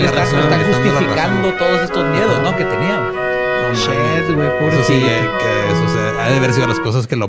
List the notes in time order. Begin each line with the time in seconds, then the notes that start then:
0.00 G#3 G#4 B4 D#5
0.33 A#3
0.60 B3
0.96 C#4
1.25 D#4 F#4 F#5
1.55 B3 B4 D#5
1.87 C#4 G#4 B4 E5
2.34 C#3
2.50 F#3 F#4 A#4
3.11 B3 B4 D#5
3.74 A#3 C#5
4.36 B3 B4 D#5
4.69 A#3
4.99 G#3 E4 E5
5.30 F#3 F#4 D#5
5.61 E3 G#4 C#5
6.24 F#3 F#4 A#4
6.54 E4